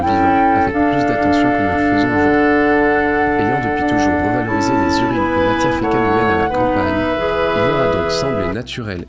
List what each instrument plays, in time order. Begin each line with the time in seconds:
0.00 bassoon C#4, clarinet E4, oboe A4, flute G5
0.72 clarinet D4, bassoon D4, flute F5
2.07 bassoon D3, flute F#5
3.79 bassoon D4
4.45 bassoon C#4, clarinet E4, flute A5
5.11 bassoon B3, oboe B4, flute G#5
5.81 bassoon A3, oboe C#5, flute F#5
6.49 bassoon B3, clarinet D#4, oboe B4
6.83 flute E5
7.17 bassoon E3, clarinet G#4